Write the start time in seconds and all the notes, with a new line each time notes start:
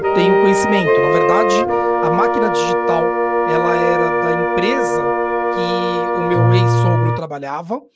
0.00 G3 G4 A#4 D#5
0.82 A3 F4 C5
1.66 A#3 A#4 D5
6.34 A#2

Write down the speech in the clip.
tenho conhecimento. Na verdade, a máquina digital ela era da empresa que o meu ex-sogro trabalhava,